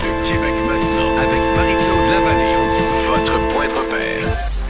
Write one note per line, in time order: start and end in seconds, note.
0.00 4.35 A3
0.00 4.35 E4
0.00 4.35 C5
0.00 4.35 A5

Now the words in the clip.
Le Québec maintenant avec Marie-Claude Lavallée. Votre point de repère.